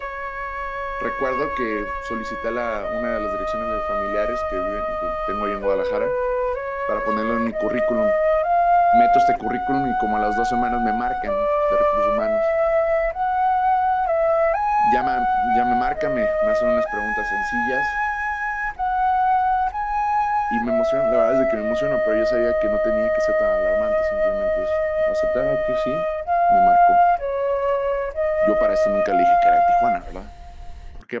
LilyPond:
\new Staff \with { instrumentName = "flute" } { \time 4/4 \tempo 4 = 64 cis''2. dis''4~ | dis''2 b'4 cis''4 | dis''4 f''4 fis''2 | d''4 e''4 fis''4 e''8 gis''8 |
fis''4 dis''4 gis''2 | fis''4 gis''4 e''4 dis''4~ | dis''1 | f''4 cis''4 dis''4 f''4 | }